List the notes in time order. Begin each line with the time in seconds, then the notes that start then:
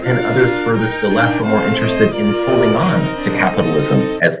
0.00 D4 F4 A#4 F5
0.74 D#4 G5
1.09 D4
1.42 A3 C4 C5 F5
1.80 D#5
2.09 A#3 F4 A#4 D5
2.80 C4 D#4 D#5
3.16 D4
3.50 D#4 A4